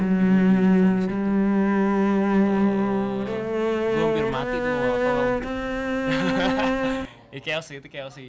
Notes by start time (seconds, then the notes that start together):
0.00 F#3
1.08 G3
3.26 A3
4.33 B3
5.43 C4